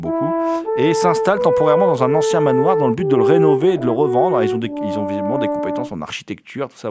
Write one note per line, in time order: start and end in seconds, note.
0.04 0.64 E4
0.64 1.30 A4
1.34 1.98 B4
1.98 2.96 A4
2.98 3.60 G4
3.60 3.76 F#4
3.79 3.95 E4
3.95 4.61 F#4
4.61 5.93 D4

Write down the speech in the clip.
beaucoup, et s'installe temporairement dans un ancien manoir dans le but de le rénover et de le revendre. Ils ont, visiblement des compétences en architecture, tout ça.